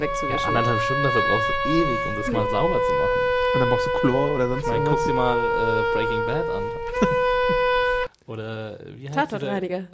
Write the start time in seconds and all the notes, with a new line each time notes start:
0.00 C#5
2.32 B4
4.62 A#4
6.92 B4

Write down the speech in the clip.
wegzuwischen. anderthalb Stunden dafür brauchst du ewig, um das mal sauber zu machen. Und dann brauchst du Chlor oder sonst Ich meine, guck irgendwas. dir mal äh, Breaking Bad an. Oder wie heißt Tatortreiniger.